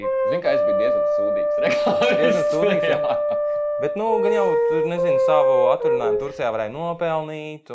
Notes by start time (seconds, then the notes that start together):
0.00 C5
0.43 D5
4.08 A#4
4.94 C5
5.80 A#4
6.01 G#4